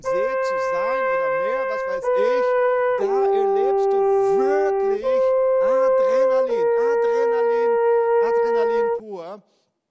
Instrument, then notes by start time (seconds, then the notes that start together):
horn
0.04 C5
2.02 B4
2.99 G4
5.02 C5
6.49 A#4